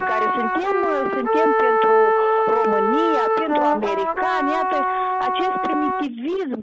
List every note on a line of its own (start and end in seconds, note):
0.00 0.63 F#4
0.64 1.25 G4
1.25 3.48 A4
3.48 3.80 D4
3.84 4.16 E4
4.16 6.06 F#4